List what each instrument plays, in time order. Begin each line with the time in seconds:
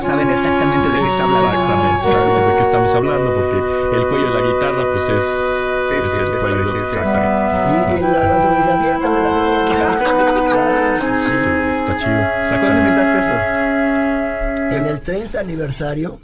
0.00 bassoon C#4, clarinet F4, oboe C#5, flute G#5
0.99 bassoon F#3, clarinet F#4, flute A#5
1.50 clarinet F4, flute G#5
1.99 bassoon A#3, clarinet F#4, flute F#5
3.02 bassoon B3, oboe B4, flute D#5
6.98 bassoon G3, clarinet B3, flute E5
7.51 bassoon F#3
7.99 bassoon E3, clarinet E4, flute G5
8.99 bassoon A3, oboe C5, flute F#5
9.98 bassoon B3, clarinet D#4, oboe B4
10.51 oboe A4
10.98 bassoon C4, oboe G#4, flute G#5
12.00 bassoon C#4, clarinet C#4, flute E5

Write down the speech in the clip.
saben exactamente de qué está hablando. Exactamente, sabemos de qué estamos hablando, porque el cuello de la guitarra, pues es, Sí, es sí, el sí, cuello parecido, Exactamente. Y, y la raza me decía, aviéntame la mía. aviéntame". Claro, pues sí. Sí, está chido. ¿Cuándo inventaste eso? En el 30 aniversario,